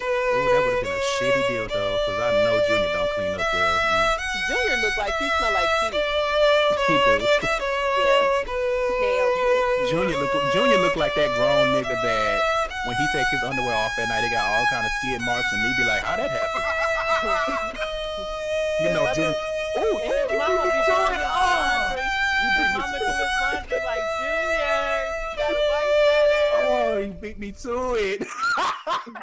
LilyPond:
\new Staff \with { instrumentName = "violin" } { \time 4/4 \tempo 4 = 71 b'4 cis''4 d''2 | e''4 fis''4 e''4 d''4 | cis''8 d''16 e''16 cis''4 b'2 | cis''4 d''4 e''4 fis''4 |
gis''2 fis''4 e''4~ | e''4 dis''2. | e''4 fis''4 g''4 fis''4 | e''2 d''2 | }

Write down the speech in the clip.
Ooh, that would have been a shitty deal though, because I know Junior don't clean up well. Mm. junior looked like he smelled like pee He do. Yeah. Stale piss. Junior look Junior look like that grown nigga that when he take his underwear off at night, they got all kind of skid marks, and he be like, "How that happen?" You know, Junior. Ooh, and his mama be doing to his it. Oh, you beat his me mama do his laundry like junior you gotta wipe better Oh, you beat me to it.